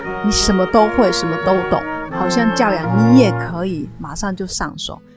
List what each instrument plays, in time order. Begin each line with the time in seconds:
0.00 double bass F#3, saxophone F#4, trumpet A#4, oboe D#5
0.38 double bass G#3
0.72 double bass A#3, saxophone F4, oboe C#5
1.41 double bass D#3, saxophone F#4
1.77 saxophone D#4
2.09 double bass F3, saxophone C4, trumpet A4, oboe C5
2.45 saxophone C#4
2.65 saxophone D#4
2.80 double bass A#2, saxophone C#4, trumpet F4, oboe A#4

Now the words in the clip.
你什么都会，什么都懂，好像教养你也可以马上就上手，